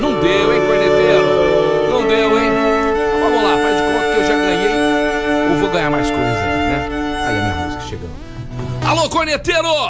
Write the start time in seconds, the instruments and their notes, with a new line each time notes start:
0.00 cello D3, viola F#4, violin A4 D5
1.95 cello A3, viola C#4, violin E5
2.94 cello D4, viola D4, violin F#5
5.91 violin F5
6.90 violin F#5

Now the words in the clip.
Não deu, hein, corneteiro? Não deu, hein? Então vamos lá, faz de conta que eu já ganhei ou vou ganhar mais coisas aí, né? Aí a minha música chegando. Alô, corneteiro!